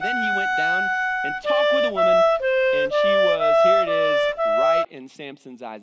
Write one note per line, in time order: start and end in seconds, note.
0.00 1.42 F#5
1.43 1.91 D5
1.95 2.40 E5
2.40 2.88 C5
2.90 3.38 D5
3.38 3.86 E5
3.86 4.34 D5
4.36 4.85 E5